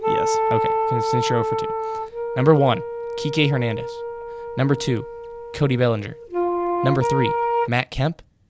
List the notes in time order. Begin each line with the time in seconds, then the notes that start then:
0.00 A4
2.09 A#4
6.28 F4
6.98 A#4